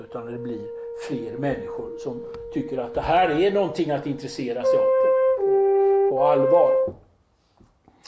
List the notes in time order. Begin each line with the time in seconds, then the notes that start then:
0.00 A#4
4.61 C5
5.37 G4
6.16 C5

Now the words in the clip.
utan det blir fler människor som tycker att det här är någonting att intressera sig av på, på, på allvar.